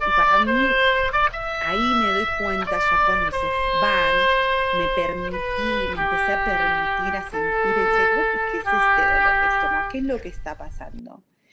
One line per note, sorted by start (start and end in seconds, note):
0.00 0.46 D5
0.46 1.12 C5
1.12 1.29 D5
1.32 2.65 E5
2.65 3.32 D5
3.32 5.32 C5
5.32 5.96 B4
5.96 7.29 G4
7.32 8.64 A4
8.64 9.98 G4